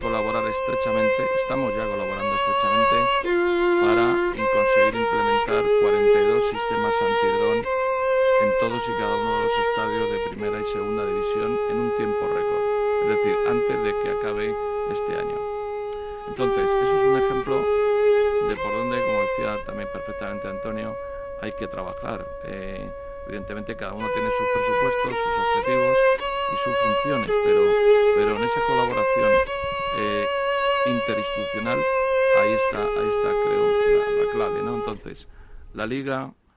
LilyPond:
\new Staff \with { instrumentName = "violin" } { \time 4/4 \tempo 4 = 55 c''2 cis''4 f'4 | c''8 ais'8 gis'4 ais'4 c''4 | ais'4. gis'2~ gis'8~ | gis'2. g'4 |
gis'4 c''4 cis''2~ | cis''2 b'4 ais'8 c''8 | cis''4 gis'4 ais'8 c''8 cis''4~ | cis''4 c''4 gis'2 | }